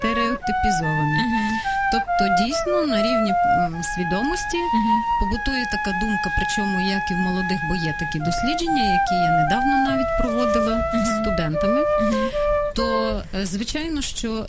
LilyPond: \new Staff \with { instrumentName = "flute" } { \time 4/4 \tempo 4 = 146 cis''4 fis''4 a''2 | g''4 f''4 e''8 d''8 e''4 | f''4 gis''2 ais''4~ | ais''4 gis''2.~ |
gis''1 | f''4 g''4 f''4 g''4 | e''4 d''4 e''2 | d''4. c''8 d''4 c''4 | }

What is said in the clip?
застереотипізованим. Тобто, дійсно на рівні свідомості побутує така думка, причому як і в молодих, бо є такі дослідження, які я недавно навіть проводила з студентами. То е, звичайно, що